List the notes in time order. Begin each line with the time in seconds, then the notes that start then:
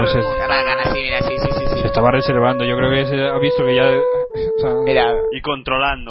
0.00 C5
1.08 C#5
3.22 B4
4.30 A4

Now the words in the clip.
no sé. Sí, mira, sí, sí, sí, sí. Se estaba reservando. Yo creo que se ha visto que ya. o sea, Mira, Y controlando.